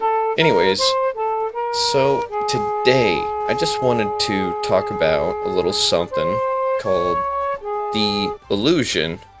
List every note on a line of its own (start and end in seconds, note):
0.00 0.38 A4
0.39 0.77 A#4
0.77 1.14 C5
1.14 1.52 A4
1.53 2.28 A#4
2.28 6.08 G#4
6.10 6.82 C5
6.82 7.58 C#5
7.60 8.36 G#4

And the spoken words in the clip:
Anyways, so today I just wanted to talk about a little something called the illusion